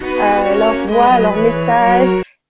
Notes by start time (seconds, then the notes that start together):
0.00 B3 D#4 F#4 B4
0.42 A#3 C#4 C#5
0.88 G#3 G#4 B4 D#5
1.10 F#3
1.34 E3 C#5
1.79 F#3 F#4 A#4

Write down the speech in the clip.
euh, leur voix, leur message